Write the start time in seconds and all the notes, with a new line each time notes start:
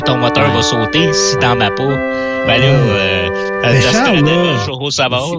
0.00 D4 F#4 A4 D5
0.93 G3 G4 B4
1.84 C4 C5 E5
2.79 G3 B4 D5
4.21 F4